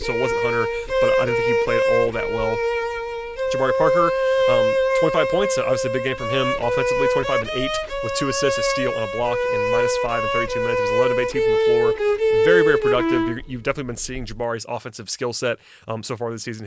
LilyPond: \new Staff \with { instrumentName = "violin" } { \time 4/4 \tempo 4 = 143 ais'2 c''4 ais'4 | c''4 ais'2. | c''1~ | c''2~ c''8. cis''4 b'16~ |
b'4~ b'16 cis''8 dis''4 cis''4~ cis''16~ | cis''2 b'2 | cis''4 b'2 a'4~ | a'8 gis'8 a'4. gis'8 e'4 | }